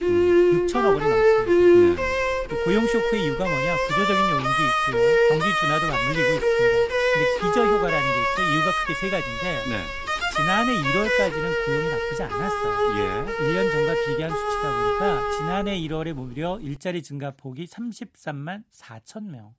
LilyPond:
\new Staff \with { instrumentName = "viola" } { \time 4/4 \tempo 4 = 122 f'4. g'8 a'4 f'4 | c''4 ais'2 c''4 | d''4 dis''4 ais'4 dis''4 | cis''8 b'8 ais'4 b'4 gis'4 |
cis''4 dis''4 cis''2~ | cis''8 dis''16 f''16 dis''4 cis''8 b'8 ais'4~ | ais'4 gis'2 ais'4~ | ais'4 gis'2. | }